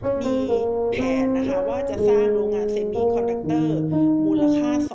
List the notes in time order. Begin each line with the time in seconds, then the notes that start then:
0.02 C#4
0.24 C4
0.48 A#3
0.97 C4
1.46 C#4
1.97 G#3
2.94 A#3
3.43 D#3
3.91 D#4
4.37 D4